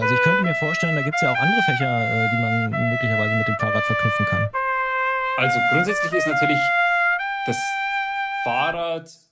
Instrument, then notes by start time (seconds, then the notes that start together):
trumpet
0.01 B4
0.43 E5
1.12 F5
1.35 G5
1.80 F5
2.71 E5
3.58 D5
4.53 C5
5.41 F5
5.87 D5
6.11 D#5
6.30 F5
7.19 G5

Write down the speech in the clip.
Also ich könnte mir vorstellen, da gibt es ja auch andere Fächer, äh, die man möglicherweise mit dem Fahrrad verknüpfen kann. Also grundsätzlich ist natürlich das Fahrrad